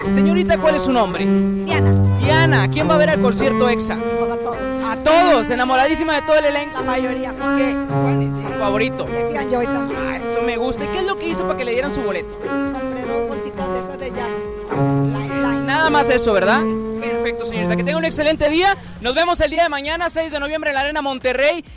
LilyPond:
\new Staff \with { instrumentName = "double bass" } { \time 4/4 \tempo 4 = 106 g4 fis4 g4 g,4 | c4 f8 g8 a4 ais4 | c'4 d'4 dis'2 | c'4 cis'4 cis4 c'4 |
ais8 gis8 cis'8 c'8 ais4 gis4 | fis4 gis4 cis'8 c'8 ais8 gis8 | fis4 gis4 cis4 cis'4 | ais4 a4 ais4 f4 | }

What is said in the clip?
Señorita, ¿cuál es su nombre? Diana. Diana, ¿quién va a ver al concierto EXA? Pues a todos. A todos, enamoradísima de todo el elenco. La mayoría, Juan. ¿Y qué? Juan es su favorito. Jesse and Joy también. Ah, eso me gusta. ¿Y qué es lo que hizo para que le dieran su boleto? Compré dos bolsitas de estas de Jack. Bien. Nada más eso, ¿verdad? Perfecto, señorita. Que tenga un excelente día. Nos vemos el día de mañana, 6 de noviembre, en la Arena Monterrey.